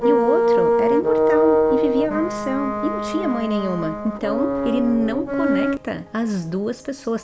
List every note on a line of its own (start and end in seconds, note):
0.00 1.01 A#3
1.01 2.07 D#3
2.09 4.20 G#3
4.21 5.25 C#3
5.25 5.77 C#4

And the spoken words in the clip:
e o outro era imortal e vivia lá no céu e não tinha mãe nenhuma. Então, ele não conecta as duas pessoas.